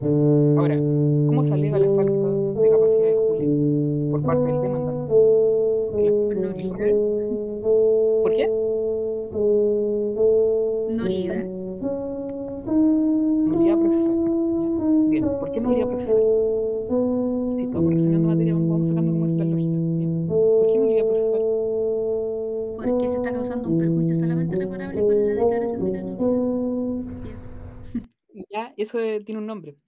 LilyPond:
\new Staff \with { instrumentName = "tuba" } { \time 4/4 \tempo 4 = 71 d2 g4 a4 | d4 b4 a4 gis8 fis8 | gis4 a2 gis4 | a4 fis4 cis'4 dis'4 |
e'4. dis'8 cis'8 b8 a4 | b4 e2. | a2. b4 | e4 fis8 gis8 ais8 fis8 b4 | }